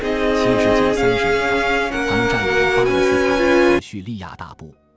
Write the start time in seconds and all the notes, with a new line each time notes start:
0.00 C4 D#4 G#4 D#5
0.94 C#4 F5
1.91 A#3 A#4 F#5
2.41 F#4
2.85 C#4 B4 G#5
3.37 F4